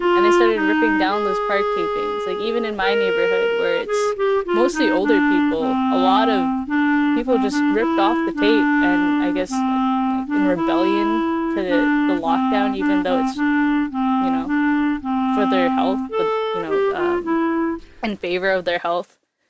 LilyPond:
\new Staff \with { instrumentName = "clarinet" } { \time 4/4 \tempo 4 = 108 f'4 dis'4 gis'2~ | gis'4 ais'2 gis'8 g'8 | f'8 dis'8 d'4 c'2 | d'4 c'8 d'8 e'4 d'4~ |
d'4 c'4. d'8 e'4~ | e'4 d'4 c'4 d'8 c'8 | d'4 c'4 d'4 c'4~ | c'4 a'4 g'8 f'8 e'4 | }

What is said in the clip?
And they started ripping down those park tapings. Like even in my neighborhood where it's mostly older people. A lot of people just ripped off the tape and i guess like in rebellion to the, the lockdown even though it's you know for their health the you know um in favor of their health.